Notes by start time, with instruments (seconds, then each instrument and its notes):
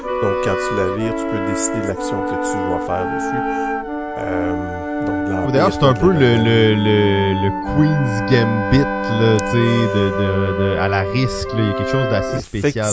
0.00 bassoon B3, clarinet F#4, flute D5
0.06 oboe B4
0.96 bassoon C#4, clarinet E4, oboe A4, flute E5
1.93 bassoon B3, clarinet D4, flute F#5
2.88 bassoon A3, clarinet C#4, flute G5
3.82 clarinet D4, bassoon D4, flute F#5
6.67 bassoon F#3, flute A5
7.62 bassoon G3, oboe B4, flute G5
9.56 clarinet G4, flute D5
11.44 bassoon C4, oboe C5, flute E5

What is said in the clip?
Donc quand tu la vires, tu peux décider l'action que tu vas faire dessus. Euh, donc D'ailleurs, c'est un peu le, le, le, le Queen's Gambit, là, tu sais, de, de, de, à la risque, là. Il y a quelque chose d'assez spécial.